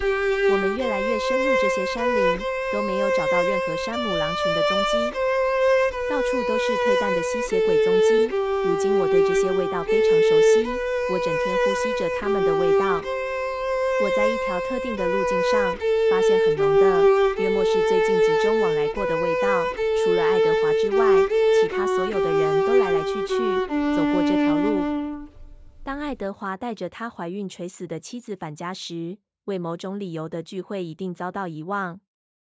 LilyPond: \new Staff \with { instrumentName = "violin" } { \time 4/4 \tempo 4 = 76 g'4 c''4. b'8 c''4~ | c''4 d''4. c''4 b'8~ | b'4. a'4 g'4.~ | g'8 a'4 b'2 g'8~ |
g'8 c''2~ c''8 b'4 | a'4 g'4 a'2 | b'4 a'4. g'8 a'8 fis'8 | g'4. fis'8 d'2 | }